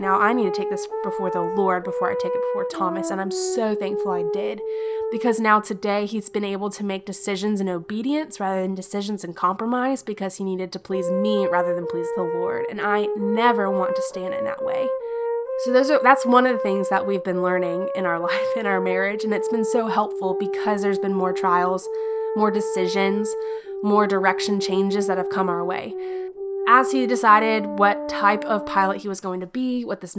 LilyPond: \new Staff \with { instrumentName = "horn" } { \time 4/4 \tempo 4 = 66 gis'4 a'4 b'4 e'8 fis'8 | gis'4 a'4 g'2~ | g'1 | c''4 ais'4 gis'8 ais'8 c''8 cis''8 |
c''8 ais'8 c''2 cis''4 | c''8 ais'8 a'4 g'2 | a'2 g'2~ | g'8 fis'8 g'4 d'2 | }